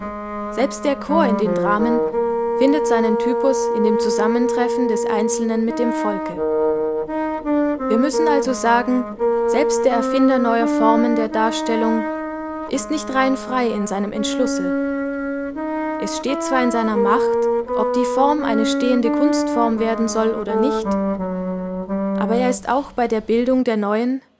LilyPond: \new Staff \with { instrumentName = "bassoon" } { \time 4/4 \tempo 4 = 85 gis4. g8 f8 dis8 ais4~ | ais1 | dis'4 dis4 dis'8 d'8 c'8 ais8 | gis4 ais4 c'4 d'4 |
dis'2 gis2 | cis'2 dis'4 e'4 | ais4 b4 cis'4 d'4 | gis4 a8 g8 fis4 g4 | }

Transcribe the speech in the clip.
Selbst der Chor in den Dramen findet seinen Typus in dem Zusammentreffen des Einzelnen mit dem Volke. Wir müssen also sagen, selbst der Erfinder neuer Formen der Darstellung ist nicht rein frei in seinem Entschlusse. Es steht zwar in seiner Macht, ob die Form eine stehende Kunstform werden soll oder nicht, aber er ist auch bei der Bildung der neuen